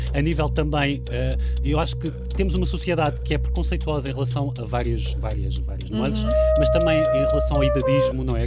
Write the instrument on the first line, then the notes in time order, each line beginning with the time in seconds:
horn
0.00 A#4
6.24 D#5
7.52 D5
7.81 C5